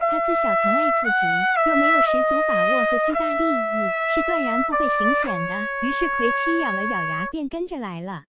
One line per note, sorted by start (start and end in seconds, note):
0.00 1.05 E5
1.05 1.56 F#5
1.56 2.06 E5
2.06 3.11 D#5
3.13 4.71 E5
4.71 5.24 D5
5.26 7.32 C#5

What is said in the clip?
他自小疼爱自己，若没有十足把握和巨大利益，是断然不会行险的。于是魁妻咬了咬牙，便跟着来了。